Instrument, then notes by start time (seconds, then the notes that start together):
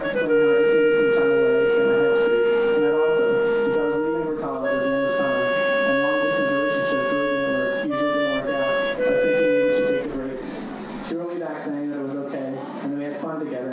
clarinet
0.00 C#5
0.14 B4
0.27 A#4
4.61 C#5
7.89 D5
8.43 C#5
8.97 B4